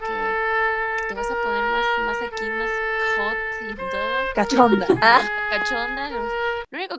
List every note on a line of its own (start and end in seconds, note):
0.00 1.15 A4
1.15 2.31 A#4
2.31 3.75 A4
3.77 4.35 C5
4.35 4.92 A#4
4.95 6.09 G#4
6.09 6.65 A#4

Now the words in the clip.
que, te vas a poner más, más aquí, más hot y todo. Cachonda. Ah. Cachonda. Lo único